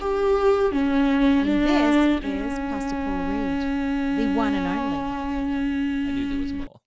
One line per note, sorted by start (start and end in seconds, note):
0.00 0.71 G4
0.71 1.45 C#4
1.45 2.19 D4
2.22 6.67 C#4